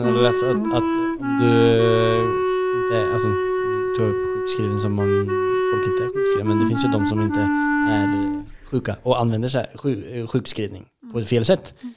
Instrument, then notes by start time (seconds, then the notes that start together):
clarinet
0.00 F#4
0.60 E4
1.17 C#4
1.75 F#4
4.96 G4
5.25 F#4
6.12 G4
6.42 E4
6.70 C#4
6.96 D4
7.13 E4
7.28 D4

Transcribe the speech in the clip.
Mm, Eller alltså att, mm. att om du inte alltså nu tar jag upp sjukskriven som om folk inte är sjukskrivna. Men det Mm. finns ju de som inte är eh, sjuka och använder här, sjuk, eh, sjukskrivning på ett fel sätt.